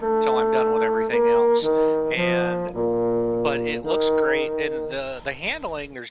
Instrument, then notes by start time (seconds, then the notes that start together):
bassoon
0.00 A3
1.10 A#3
1.61 D#3
2.16 F3
2.73 A#2
3.83 D#3